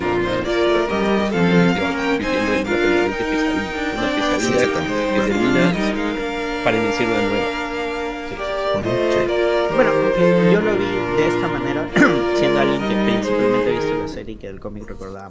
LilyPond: <<
  \new Staff \with { instrumentName = "violin" } { \time 4/4 \tempo 4 = 136 ais'8 c''8 d''4 dis''4 f''4~ | f''8 g''8 gis''4 f''4 g''4~ | g''1 | f''4 dis''8 f''2~ f''8~ |
f''2. d''4 | dis''4 d''4 c''2 | ais'2. d''4~ | d''4 dis''4 c''4 ais'4 | }
  \new Staff \with { instrumentName = "violin" } { \time 4/4 f'4 ais'2 a'4 | ais'4 c''4 ais'2~ | ais'4 d''4 g'4 c''4 | f'4 ais'2.~ |
ais'1 | c''4 ais'2 a'4 | f'2. ais'4~ | ais'2 gis'2 | }
  \new Staff \with { instrumentName = "viola" } { \time 4/4 d'8 dis'8 f'4 g'4 c'4 | cis'4 dis'4 f'4 dis'4~ | dis'4 d'4 dis'2 | d'4 dis'4 d'2~ |
d'2. g'4 | f'2 g'4 f'8 dis'8 | d'2. f'4~ | f'4 dis'2. | }
  \new Staff \with { instrumentName = "cello" } { \time 4/4 ais,4 ais8 a8 g4 f4 | ais4 c'4 d'4 dis'4~ | dis'8 d'8 c'8 b8 c'8 ais8 gis8 g8 | gis8 f8 g8 gis8 ais2~ |
ais1 | a4 ais4 dis4 f4 | ais,2. ais4 | gis4 g4 gis4 dis4 | }
>>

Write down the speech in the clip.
nada más eternamente, es un hombre que está viviendo en una permanente pesadilla, ¿no? Una pesadilla que termina para iniciar una nueva. Sí, sí, sí. sí. Bueno, aunque yo lo vi de esta manera, siendo alguien que principalmente ha visto la serie y que el cómic recordaba